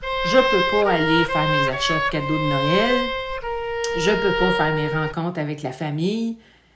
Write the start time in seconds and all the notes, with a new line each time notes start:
0.02 C5
0.85 A#4
1.27 C5
1.71 C#5
2.12 C5
3.42 A#4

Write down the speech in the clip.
je peux pas aller faire mes achats de cadeaux de Noël. Je peux pas faire mes rencontres avec la famille.